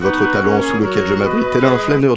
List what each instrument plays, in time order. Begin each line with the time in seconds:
0.00 bassoon B3, clarinet D#4, oboe F#4, flute B4
0.39 bassoon A#3, clarinet C#4, flute C#5
0.61 oboe G#4
0.80 bassoon F#3, clarinet F#4, oboe A#4
1.22 bassoon B3, oboe B4, flute D#5
1.61 bassoon G#3, clarinet G#4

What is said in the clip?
votre talent sous lequel je m'abrite tel un flâneur